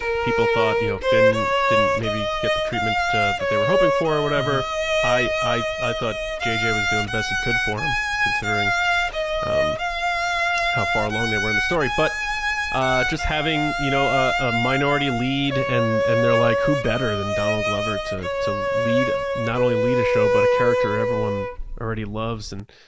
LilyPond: \new Staff \with { instrumentName = "violin" } { \time 4/4 \tempo 4 = 89 ais'4. c''8 cis''4 dis''4 | f''4 cis''4 dis''2~ | dis''4. f''4 fis''4 gis''8~ | gis''8 f''4 dis''4 f''4.~ |
f''8 fis''4 gis''4. fis''8 f''8~ | f''2. cis''4~ | cis''4 dis''2 cis''4~ | cis''4 b'2. | }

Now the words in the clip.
people thought you know Finn didn't maybe get the treatment uh, that they were hoping for or whatever. I I I thought JJ was doing the best he could for him considering um, how far along they were in the story. But uh, just having you know a, a minority lead, and and they're like, who better than Donald Glover to to lead not only lead a show but a character everyone already loves, and